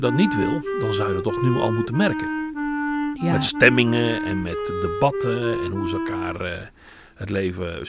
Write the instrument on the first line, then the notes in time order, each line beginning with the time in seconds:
clarinet
0.00 D4
0.62 G4
1.25 F4
1.89 D#4
2.52 D4
3.15 C4
3.50 D4
3.82 D#4
4.47 G#4
5.09 G4
5.39 F4
5.71 E4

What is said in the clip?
dat niet wil, dan zou je dat toch nu al moeten merken. ja, Met stemmingen en met debatten en hoe ze elkaar eh, het leven